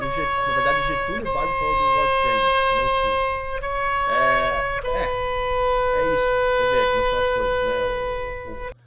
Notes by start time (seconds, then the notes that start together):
0.00 C#5
1.24 C5
3.61 C#5
4.83 B4